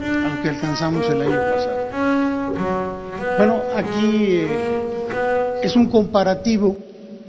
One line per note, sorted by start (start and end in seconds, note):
0.00 0.61 D4
0.61 0.93 D#4
0.94 1.26 A#3
1.29 1.91 B3
1.91 2.55 C#4
2.56 3.19 F#3
3.19 3.82 B3
3.83 4.47 G#3
4.47 5.10 A#3
5.12 5.76 B3